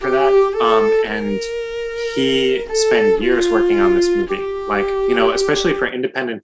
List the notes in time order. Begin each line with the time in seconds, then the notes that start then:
0.00 G4
0.53 A4
1.07 A#4
2.69 A4
3.20 F4
4.28 G4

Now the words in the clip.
for that um, and he spent years working on this movie. Like you know especially for independent